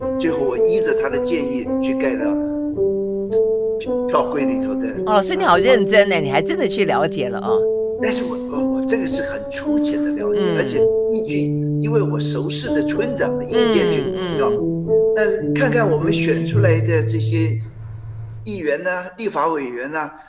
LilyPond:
\new Staff \with { instrumentName = "tuba" } { \time 4/4 \tempo 4 = 109 c'8 b8 a4 b4 c'4 | d'4 g4 a4 b4 | c'4 fis4 g2~ | g4. a4 b4 c'8~ |
c'8 cis'4 d'4 gis4 a8~ | a8 d2~ d8 d'8 cis'8 | b8 a8 gis8 fis8 gis8 e8 a4 | d4 e4 a,2 | }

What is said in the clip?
最后我依着他的建议去盖了票柜里头的。哦，所以你好认真呢，你还真的去了解了哦。但是我我我这个是很粗浅的了解，而且依据因为我熟识的村长的意见去投票。那、嗯嗯、看看我们选出来的这些。议员呢，立法委员呢，